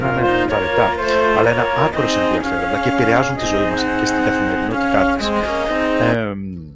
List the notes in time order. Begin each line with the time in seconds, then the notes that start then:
0.00 A#2 C#4 F4 A#4
0.22 D#4 C5
0.48 A#3 F4 A#4 C#5
0.97 A3 C5
1.43 A#3 A#4 C#5
1.92 C4 D#4 G#4 D#5
2.41 C#4 F5
3.35 C4 D#4 D#5
3.75 F#5
4.71 C#4 F5
5.18 G#3 C4 D#5
5.45 A#3 C#4
5.66 C4 D#4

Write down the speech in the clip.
να είναι βαρετά, αλλά είναι άκρος ενδιαφέροντα και επηρεάζουν τη ζωή μας και στην καθημερινότητά της. Ε,